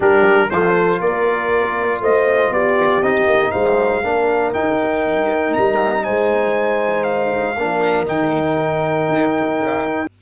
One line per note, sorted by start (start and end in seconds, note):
0.00 0.50 G3
0.00 0.49 D4
0.00 0.47 G4
0.00 0.49 A#4
0.49 1.00 F3
0.49 3.02 F4
0.49 0.99 A4
0.49 1.00 C5
0.99 2.00 A#3
0.99 2.00 A#4
0.99 2.02 D5
2.00 2.50 A3
2.00 2.52 C5
2.00 2.53 D#5
2.50 3.01 B3
2.50 3.51 G4
2.50 3.02 D5
3.02 3.26 C4
3.02 4.03 D#4
3.02 3.51 D#5
3.26 3.51 A#3
3.51 4.03 G#3
3.51 4.02 C5
3.51 4.52 F5
4.03 4.54 A#3
4.03 4.53 D4
4.03 6.04 A#4
4.53 7.55 D#4
4.53 5.55 D#4
4.53 5.53 G5
5.53 6.06 G3
5.53 6.03 A#5
6.04 7.57 G#3
6.04 7.55 C5
6.04 7.03 G#5
7.03 8.04 F5
7.56 8.07 A#3
7.56 8.05 D4
7.56 10.07 A#4
8.05 9.08 D#3
8.05 10.07 D#4
8.05 10.07 G5
9.08 10.07 D#4